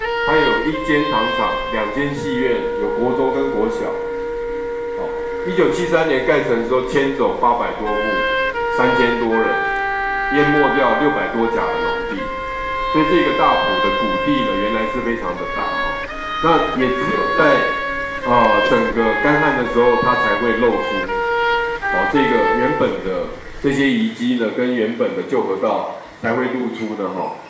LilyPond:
\new Staff \with { instrumentName = "oboe" } { \time 4/4 \tempo 4 = 84 ais'4 c''2 ais'4~ | ais'1~ | ais'2. c''4 | ais'4 g'2. |
ais'4 c''2.~ | c''4. cis''4 dis''4 cis''8~ | cis''4. c''4 gis'4 cis''8~ | cis''4 c''8 ais'4 g'8 a'4 | }